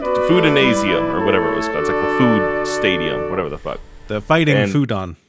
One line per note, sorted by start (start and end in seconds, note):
0.00 0.30 B3
0.00 0.58 F#4
0.00 1.15 B4
0.00 1.14 D5
0.30 0.58 A3
0.58 0.84 G3
0.58 1.73 E4
0.84 1.13 E3
1.15 1.73 A3
1.15 3.47 A4
1.15 1.72 C#5
1.72 3.46 D3
1.72 3.45 F#4
1.72 3.44 D5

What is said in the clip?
foodinasium or whatever it was called. It's like the food stadium, whatever the fuck. the fighting And- food on.